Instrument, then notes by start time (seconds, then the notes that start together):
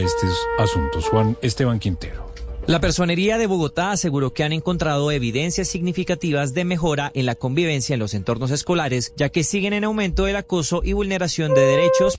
horn
0.02 A#4
1.02 A4
1.34 A#4
11.47 C5